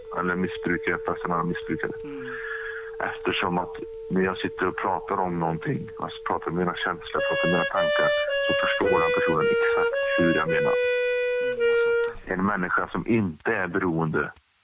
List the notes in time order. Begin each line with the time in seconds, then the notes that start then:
0.00 A4
7.17 C#5
7.74 D5
8.27 C#5
8.83 B4
9.37 A#4
9.92 C#5
10.47 B4
11.57 A#4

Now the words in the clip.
Eller missbrukare bäst en annan missbrukare. Mm. Eftersom att när jag sitter och pratar om någonting, alltså pratar om mina känslor, pratar om mina tankar, så förstår den personen exakt hur jag menar. Mm. En människa som inte är beroende